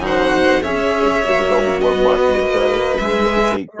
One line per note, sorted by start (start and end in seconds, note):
0.00 0.59 D#4
0.00 0.61 F#4
0.00 0.62 C5
0.06 0.63 F#5
0.62 1.23 C#4
0.62 1.23 G#4
0.62 1.81 C#5
0.62 1.80 E5
1.23 1.81 A#3
1.23 3.00 F#4
1.80 2.39 B3
1.80 3.57 B4
1.80 2.96 D#5
2.39 2.98 A#3
2.96 3.57 G#3
2.96 3.57 G#4
2.96 3.56 E5